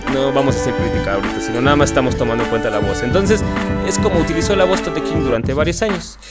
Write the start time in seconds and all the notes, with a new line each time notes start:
0.00 B3 D4 B4 G5
1.06 C#4 E4 A4
2.16 D4 F#5
3.24 G3 B4 E5
4.29 A3 C#4 A4
4.85 G4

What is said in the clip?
No vamos a hacer crítica ahorita, sino nada más estamos tomando en cuenta la voz. Entonces, es como utilizó la voz Tote King durante varios años.